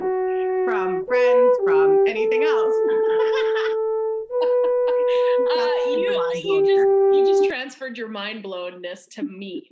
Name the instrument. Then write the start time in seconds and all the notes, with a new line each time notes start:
horn
0.00 F#4
1.08 B4
1.58 G4
2.15 A4
4.29 B4
6.44 G4